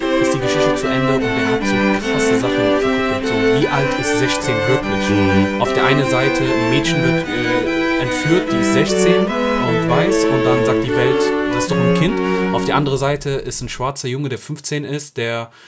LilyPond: <<
  \new Staff \with { instrumentName = "violin" } { \time 4/4 \tempo 4 = 149 c''4 d''4 e''4 fis''4 | g''4 fis''4 d''4 e''4 | fis''4 g''2 fis''4 | g''2 e''4 g''4 |
a''4 g''4 fis''4 g''4 | fis''4 e''4 d''4 e''4~ | e''8 d''8 cis''2 a'4~ | a'8 b'8 cis''4 ais'2 | }
  \new Staff \with { instrumentName = "violin" } { \time 4/4 g'2. a'4 | b'4 a'4 g'2 | a'4 b'4 a'8 b'8 c''4 | b'2 g'4 c''4~ |
c''4 b'2.~ | b'2 a'4 b'4 | a'8 gis'8 a'2 fis'4~ | fis'4 gis'4 fis'2 | }
  \new Staff \with { instrumentName = "viola" } { \time 4/4 e'4 d'4 c'2 | d'4 c'4 d'4 c'4~ | c'4 d'2.~ | d'2 c'4 e'4~ |
e'2 dis'4 e'4 | dis'4 e'4 fis'4 b4 | e'2. d'4~ | d'4 cis'2. | }
  \new Staff \with { instrumentName = "cello" } { \time 4/4 c'4 b4 c'4 a4 | g4 a4 b4 c'4 | a4 b8 c'8 d'4 d4 | g2 c'4. b8 |
a4 e4 b4 e'4 | b8 a8 g4 fis4 gis4 | e4 a4 a,4 d'8 cis'8 | d'4 f4 fis2 | }
>>